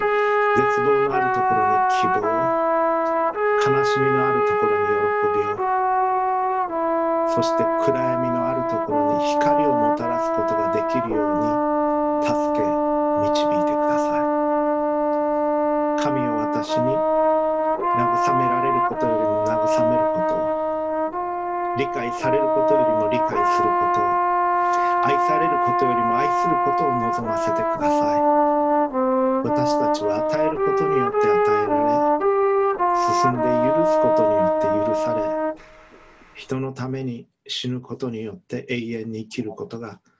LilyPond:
\new Staff \with { instrumentName = "trombone" } { \time 4/4 \tempo 4 = 54 gis'4 fis'4 e'4 gis'4~ | gis'4 fis'4 e'2 | d'4 e'4 d'2~ | d'2. dis'4 |
f'4 dis'2 f'4 | dis'4 f'2.~ | f'8 e'8 d'4 c'8 d'8 dis'8 g'8 | gis'8 d'8 g'8 f'8 dis'2 | }